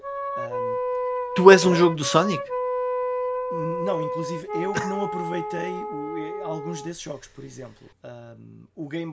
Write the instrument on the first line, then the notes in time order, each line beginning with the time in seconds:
saxophone
0.00 C#5
0.48 B4
1.98 C#5
2.46 B4
4.45 G#4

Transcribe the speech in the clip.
Um, tu és um uh, jogo do Sonic? Não, inclusive eu que não aproveitei o, alguns desses jogos, por exemplo, um, o Game